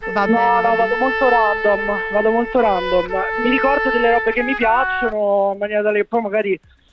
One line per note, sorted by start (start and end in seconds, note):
0.01 2.57 A4
2.57 3.08 B4
3.08 4.36 A4
4.36 4.60 G#4
4.60 5.11 F#4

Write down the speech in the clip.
no, Va no, bene, no, va vado bene. molto random, vado molto random. Mi ricordo delle robe che mi piacciono in maniera tale che poi magari